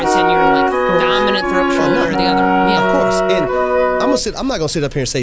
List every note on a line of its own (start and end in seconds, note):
0.00 0.35 D#4
0.00 1.39 F#4
0.00 0.71 A#4
0.00 0.70 F#5
0.35 0.69 C#4
0.69 1.39 B3
0.69 1.40 D#5
0.69 2.09 G#5
1.39 2.08 C#4
1.39 2.07 F4
1.39 1.74 C#5
1.74 2.09 B4
2.07 3.47 F#3
2.07 2.77 C#4
2.07 3.47 A#4
2.07 2.79 F#5
2.78 4.18 F#4
2.78 3.49 E5
3.47 4.19 B3
3.47 4.17 B4
3.47 4.21 D#5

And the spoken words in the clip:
it's in your like Throws- dominant throat shoulder or not. the other one. Yeah, Of course. And I'm gonna sit I'm not gonna sit up here and say